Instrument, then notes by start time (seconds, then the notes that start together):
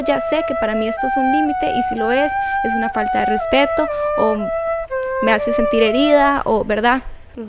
flute
0.00 E5
0.97 G5
1.45 F#5
1.96 G5
2.92 F#5
3.39 E5
3.88 D5
4.37 E5
4.90 C5
5.37 D5
5.85 E5